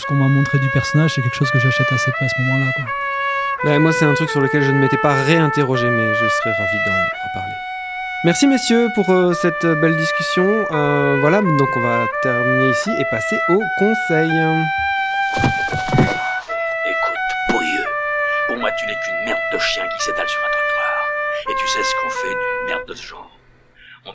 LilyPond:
\new Staff \with { instrumentName = "trumpet" } { \time 4/4 \tempo 4 = 84 cis''2 d''4 e''4 | cis''4 b'4 a'2 | d''4 e''4 fis''2~ | fis''4 d''2 b'4 |
c''4 d''4 e''4 fis''4 | g''2 fis''4 e''4 | fis''4 d''4 e''2 | d''2 c''4 b'4 | }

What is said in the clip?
ce qu'on m'a montré du personnage, c'est quelque chose que j'achète assez peu à ce moment-là, quoi. Ben, moi, c'est un truc sur lequel je ne m'étais pas réinterrogé, mais je serais ravi d'en reparler. Merci messieurs pour euh, cette belle discussion. Euh, voilà, donc on va terminer ici et passer au conseil. Pour moi tu n'es qu'une merde de chien qui s'étale sur un trottoir. Et tu sais ce qu'on fait d'une merde de ce genre? On